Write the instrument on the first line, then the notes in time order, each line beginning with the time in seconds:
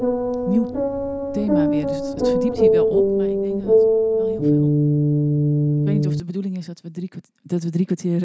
tuba
0.00 B3
0.74 C#4
1.48 D4
1.81 C#4
2.20 B3
2.58 A3
2.91 G3
3.66 A3
4.38 D3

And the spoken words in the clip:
nieuw thema weer. Dus het, het verdiept hier wel op, maar ik denk dat het wel heel veel. Ik weet niet of de bedoeling is dat we drie, kwart- dat we drie kwartier